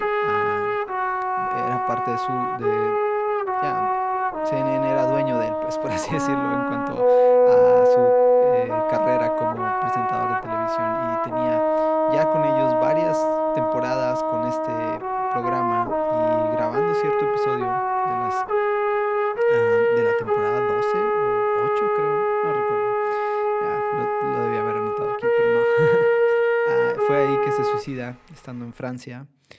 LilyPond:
\new Staff \with { instrumentName = "trombone" } { \time 4/4 \tempo 4 = 69 gis'4 fis'2 gis'4 | fis'4 dis'2 cis'4 | b2 dis'4 fis'4 | e'4 dis'2.~ |
dis'4~ dis'16 fis'8 f'8 dis'4 gis'8.~ | gis'16 fis'4 gis'4 ais'4 gis'8.~ | gis'1~ | gis'4 ais'2 gis'4 | }